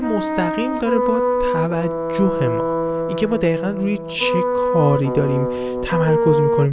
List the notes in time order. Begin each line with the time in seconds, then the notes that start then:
0.00 D#4
0.84 B3
1.69 E3
4.17 B3
5.02 B2
5.88 B3
6.05 A#3